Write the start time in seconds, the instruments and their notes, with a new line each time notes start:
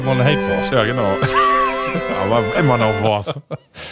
0.00 cello G3, viola G4, violin B4 G5
0.71 cello C4, violin C5 E5
1.97 cello B3
2.32 cello A3, viola A4, violin F5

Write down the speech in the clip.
mal eine Hatewurst. Ja, genau. Aber immer noch was.